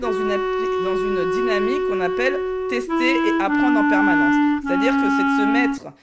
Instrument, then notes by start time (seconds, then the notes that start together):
clarinet
0.02 F#4
2.87 E4
3.46 D4
4.62 C#4